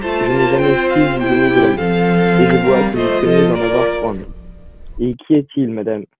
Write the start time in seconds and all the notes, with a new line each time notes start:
0.00 A3 F4 C5 A5
0.30 A#3
0.58 C4 G5
0.89 F5
1.19 C3 E4 G5
1.47 G4
1.76 F3 C4 A4 F5
2.62 G3 A#4
2.93 A3 F4 C5 D#5
3.23 F3 A4
3.53 A#3 A#4 D5